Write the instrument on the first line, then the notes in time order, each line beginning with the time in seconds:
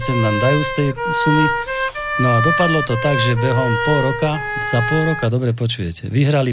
oboe
0.00 C5
0.96 A#4
1.66 C5
1.94 D5
2.88 C5
3.35 A#4
4.32 G#4